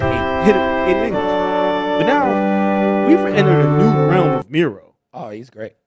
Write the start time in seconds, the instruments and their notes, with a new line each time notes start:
0.00 double bass C4, horn E4, saxophone G4, clarinet C5
1.10 double bass F#3, horn D4, saxophone A4, clarinet D5
2.21 double bass G3, saxophone G4, clarinet B4
3.30 double bass D3, saxophone F#4, clarinet A4
3.90 horn C4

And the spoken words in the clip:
Aiden. in English. But now we've entered a new realm of Miro Oh, he's great.